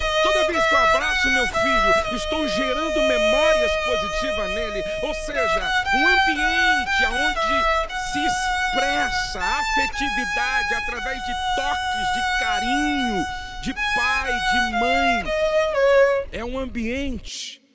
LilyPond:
\new Staff \with { instrumentName = "violin" } { \time 4/4 \tempo 4 = 118 dis''4 e''4 fis''4 e''4 | dis''1~ | dis''2~ dis''8 e''8 fis''8 g''8~ | g''8 fis''4 g''8 fis''8 e''4 fis''8~ |
fis''2~ fis''8 a''4 gis''8~ | gis''4. fis''2~ fis''8~ | fis''2. gis''4 | fis''4 f''4 dis''4 cis''4 | }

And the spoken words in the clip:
Toda vez que eu abraço meu filho, estou gerando memórias positivas nele. Ou seja, um ambiente onde se expressa afetividade através de toques de carinho, de pai, de mãe. É um ambiente